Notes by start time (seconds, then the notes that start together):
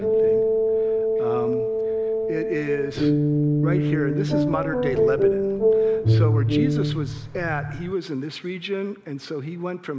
0.00 A3
2.97 D3
4.30 D4
4.50 C#4
4.72 B3
4.94 A3
5.18 G3
5.59 A3
6.04 A2
6.47 D3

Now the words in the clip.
right thing. Um, it is right here, and this is modern day Lebanon. So, where Jesus was at, he was in this region, and so he went from